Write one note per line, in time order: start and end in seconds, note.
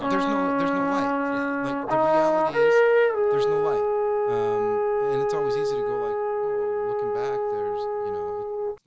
0.00 1.88 C#4
1.89 2.52 D#4
2.52 3.14 A#4
3.14 8.76 G#4